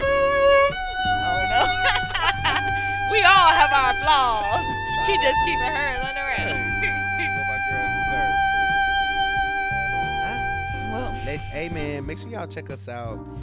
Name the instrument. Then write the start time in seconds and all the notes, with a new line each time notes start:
violin
0.00 C#5
0.71 F#5
2.21 G5
4.42 A5
5.93 G5